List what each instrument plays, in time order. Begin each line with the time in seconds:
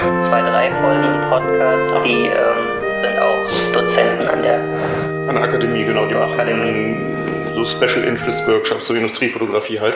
0.00 tuba F3, trombone C4, horn F4, trumpet A4
0.67 tuba D3, trombone D4, trumpet A#4
1.39 tuba A3, trombone C4, trumpet C5
2.08 tuba G#3, trombone A#3, trumpet D5
2.78 tuba G3, horn G4, trumpet D#5
3.47 tuba F3, horn G#4, trumpet D5
4.17 tuba D#3, horn G4, trumpet D#5
8.18 horn G#4, trumpet F5